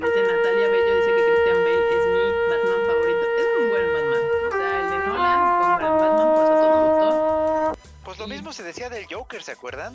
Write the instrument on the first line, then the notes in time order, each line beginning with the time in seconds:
trombone
0.02 A#4
4.51 G4
5.16 F4
5.81 D#4